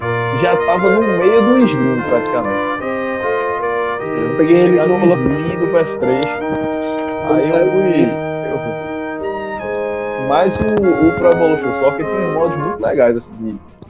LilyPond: <<
  \new Staff \with { instrumentName = "trumpet" } { \time 4/4 \tempo 4 = 150 d''4. dis''8 f''8 dis''8 d''4 | c''2 d''4 dis''4~ | dis''4 d''4 dis''2~ | dis''2. f''4 |
g''1~ | g''2. ais''4 | gis''2. f''4 | fis''4 f''4 dis''4 cis''4 | }
  \new Staff \with { instrumentName = "horn" } { \time 4/4 ais'2 c''4 ais'4~ | ais'4 a'4 b'4 c''4~ | c''4 ais'2.~ | ais'1~ |
ais'1~ | ais'1 | c''2. gis'4~ | gis'2~ gis'8 fis'8 f'4 | }
  \new Staff \with { instrumentName = "trombone" } { \time 4/4 f'1 | g'4 f'2 g'4 | f'2 g'2~ | g'2. d'4 |
dis'1~ | dis'1~ | dis'2. cis'4 | dis'4 cis'4 c'4 cis'8 f'8 | }
  \new Staff \with { instrumentName = "tuba" } { \time 4/4 ais,4 ais4 a4 ais4 | dis4 dis'4 d'4 c'4 | a4 ais4 dis2~ | dis2 g4 ais4 |
dis'2 dis2~ | dis2 dis'4 g4 | gis2. cis'4 | c'4 cis'4 gis4 ais8 gis8 | }
>>